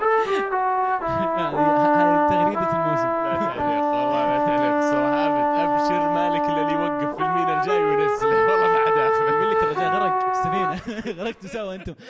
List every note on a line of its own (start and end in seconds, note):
0.00 0.26 A4
0.26 0.51 G4
0.51 1.00 F#4
1.00 1.52 E4
1.55 2.53 D4
2.53 3.56 E4
3.57 7.16 D4
7.18 7.67 F#4
7.67 8.18 G#4
8.20 9.73 A4
9.75 10.77 F#4